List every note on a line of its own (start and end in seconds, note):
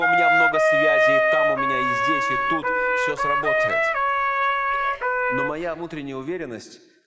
0.00 0.52 F5
0.52 1.56 D#5
1.56 2.61 C#5
2.62 3.15 B4
3.17 3.43 C#5
3.44 3.69 D#5
3.69 3.94 E5
3.94 4.99 C#5
5.01 5.53 B4